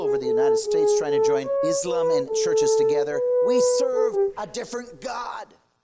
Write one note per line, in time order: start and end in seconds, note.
0.00 0.21 G#4
0.22 0.63 A4
0.63 1.04 G#4
1.04 1.43 A4
1.43 1.84 C#5
1.85 2.26 B4
2.26 3.09 A4
3.10 3.92 B4
3.93 4.12 A4
4.12 4.32 G4